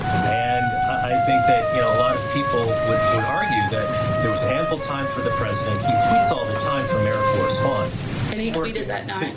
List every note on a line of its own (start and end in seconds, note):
0.00 1.05 F#5
1.09 1.61 F5
1.61 2.12 D#5
2.12 2.65 C#5
2.67 3.17 D#5
3.17 3.70 G#5
3.70 4.75 D#5
4.77 5.82 C#5
5.82 6.35 F5
6.35 6.88 C#5
6.88 7.93 C5